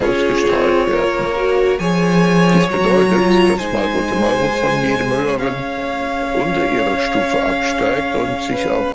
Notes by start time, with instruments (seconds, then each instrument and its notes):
0.00 cello C#4, viola F4, violin G#4 C#5
0.48 cello C4
0.88 cello A#3, violin A#4
1.35 viola F#4
1.78 cello F3, viola G#4, violin C#5 G#5
2.68 cello F#3, viola F#4, violin A#5
3.13 viola F4
3.57 cello G#3, viola D#4, violin C5 G#5
4.48 viola G#4
5.37 cello C#4, violin C#5 F5
8.51 violin B4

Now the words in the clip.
ausgestrahlt werden. Dies bedeutet, dass Malchut Malchut von jedem Höheren unter ihrer Stufe absteigt und sich auf